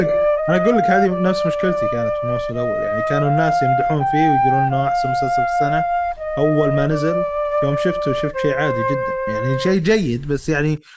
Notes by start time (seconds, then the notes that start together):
0.00 D5
0.36 D#5
0.71 F5
1.08 D5
2.53 D#5
3.23 F5
3.98 G5
4.70 F5
6.16 D#5
6.89 D5
8.33 C5